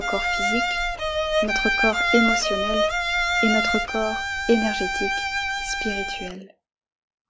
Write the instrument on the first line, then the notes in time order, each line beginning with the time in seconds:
violin
0.00 F5
0.99 D#5
1.47 G5
1.92 F5
2.41 D#5
2.89 F5
3.87 G5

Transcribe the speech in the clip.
corps physique, notre corps émotionnel et notre corps énergétique, spirituel.